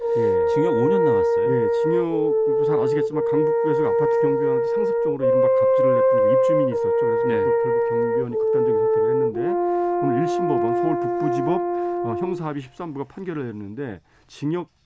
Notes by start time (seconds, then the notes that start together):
0.00 A#4
2.09 A4
3.12 A#4
5.19 C5
6.71 A#4
8.30 A4
9.33 F4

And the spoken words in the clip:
예. 징역 5년 나왔어요. 예, 징역 잘 아시겠지만 강북구에서 아파트 경비원한테 상습적으로 이른바 갑질을 냈던 그 입주민이 있었죠. 그래서 네. 결국, 결국 경비원이 극단적인 선택을 했는데 오늘 1심 법원 서울 북부지법 어, 형사합의 13부가 판결을 내렸는데 징역